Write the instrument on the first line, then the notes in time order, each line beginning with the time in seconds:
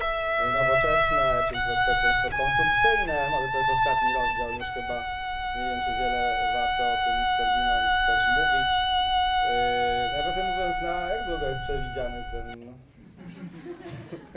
violin
0.00 E5
1.53 F#5
2.31 G#5
3.07 A5
4.59 F#5